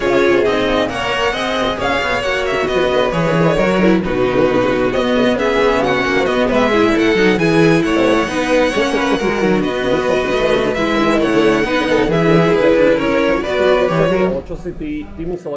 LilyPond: <<
  \new Staff \with { instrumentName = "violin" } { \time 4/4 \tempo 4 = 134 cis''4 dis''4 fis''2 | f''4 fis''8 e''8 dis''4 cis''4~ | cis''4 b'2 dis''4 | e''4 fis''4 dis''8 e''4 fis''8~ |
fis''8 gis''4 fis''2~ fis''8~ | fis''4. dis''2~ dis''8 | e''4 fis''2 e''4 | b'4 cis''4 d''4 cis''4 | }
  \new Staff \with { instrumentName = "violin" } { \time 4/4 gis'2 cis''4 dis''4 | cis''2 b'2 | ais'4 fis'2. | gis'4 fis'4. b'8 gis'8 a'8~ |
a'8 gis'4 cis''4 b'4 cis''8 | b'8 ais'4 b'2~ b'8~ | b'4 cis''4 b'8 a'8 gis'4~ | gis'4 ais'4 b'4. ais'8 | }
  \new Staff \with { instrumentName = "viola" } { \time 4/4 f'4 dis'4 ais'4 gis'4~ | gis'4 fis'2 gis'4 | fis'8 e'8 dis'2 b4 | cis'2 b4 e'4 |
dis'8 e'2 dis'4 cis'8~ | cis'8 fis'2.~ fis'8 | e'2 dis'4 e'4~ | e'2 fis'4 g'8 fis'8 | }
  \new Staff \with { instrumentName = "cello" } { \time 4/4 cis'4 c'4 ais4 c'4 | cis'8 b8 ais4 b4 e4 | fis4 b,2 b4~ | b4. ais8 b8 gis4 a8 |
fis8 e4 a4 b4 ais8~ | ais8 gis8 fis8 b4. a4 | gis4 a4 b4 e4 | e'8 d'8 cis'4 b4 e8 fis8 | }
>>